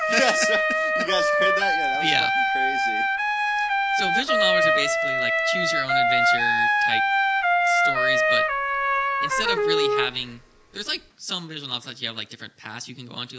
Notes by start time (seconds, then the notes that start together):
0.00 D#5
1.07 D5
1.60 G5
3.18 G#5
3.69 G5
4.27 D#5
4.80 E5
5.87 F5
6.38 G#5
6.91 G5
7.42 F5
7.95 D#5
8.48 C#5
9.29 C5
9.44 A#4
9.56 G#4